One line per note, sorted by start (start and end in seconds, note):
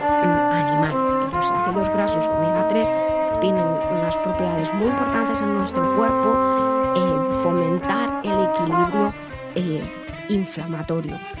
0.00 0.88 D4
0.89 1.32 C4
1.32 1.73 F4
1.73 4.82 D#4
4.86 5.71 C#4
5.71 7.80 C4
7.80 8.24 C#4
8.25 8.69 D#4
8.71 8.90 F4
8.90 9.12 C#4